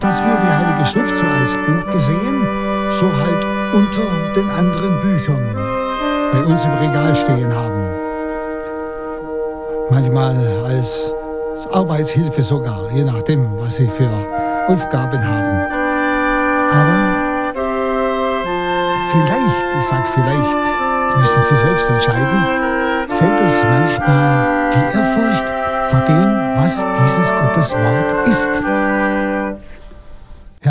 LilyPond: <<
  \new Staff \with { instrumentName = "flute" } { \time 4/4 \tempo 4 = 65 g'4 d''2.~ | d''2 dis''4 f''4 | g''1~ | g''2.~ g''8 f''8 |
g''2. e''4 | a''2. g''4~ | g''4 f''2 e''4~ | e''4 d''4 c''4 b'4 | }
  \new Staff \with { instrumentName = "oboe" } { \time 4/4 d'4 a'4 b'2~ | b'2 c''4 ais'4~ | ais'1~ | ais'1~ |
ais'4 d''2 c''4~ | c''2 d''2 | c''8 ais'8 a'4 g'2~ | g'4 a'4 g'8 fis'8 g'4 | }
  \new Staff \with { instrumentName = "clarinet" } { \time 4/4 b4 d'4 g'2~ | g'2. f'4 | dis'1~ | dis'1~ |
dis'4 d'2 g'4 | f'1 | e'4 f'4 d'4 c'4~ | c'4. a8 d'2 | }
  \new Staff \with { instrumentName = "bassoon" } { \time 4/4 g4 fis4 g2~ | g2 c'8 d'8 dis'8 d'8 | dis'2 dis2~ | dis2. dis'4~ |
dis'8 d'8 b2 c'4 | f4 f'8 e'8 d'8 c'8 ais4 | c'4 d'4 b4 c'4~ | c'4 fis4 d4 g4 | }
>>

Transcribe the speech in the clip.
dass wir die Heilige Schrift so als Buch gesehen, so halt unter den anderen Büchern bei uns im Regal stehen haben. Manchmal als Arbeitshilfe sogar, je nachdem, was sie für Aufgaben haben. Aber vielleicht, ich sage vielleicht, das müssen Sie selbst entscheiden, fällt uns manchmal die Ehrfurcht vor dem, was dieses Gottes Wort ist. Wir